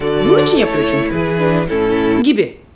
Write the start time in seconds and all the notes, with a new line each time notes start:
0.00 D3 F#4 A4 D5
0.54 A3 E4 C#5
1.10 E3 G#4 B4
1.38 D4
1.68 A2 C#4 E4 A4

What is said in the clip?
bunun için yapıyor çünkü. Gibi.